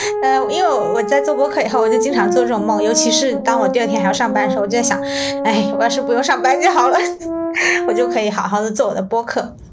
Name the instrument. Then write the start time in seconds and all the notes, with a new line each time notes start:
horn
0.00 G#4
1.71 A4
2.09 F4
2.55 D#4
3.28 C#4
3.39 C4
3.77 C#4
4.22 C4
4.64 C#4
6.33 F4
7.20 E4
7.57 F4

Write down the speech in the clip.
呃，因为我我在做播客以后，我就经常做这种梦，尤其是当我第二天还要上班的时候，我就在想，哎，我要是不用上班就好了，我就可以好好的做我的播客。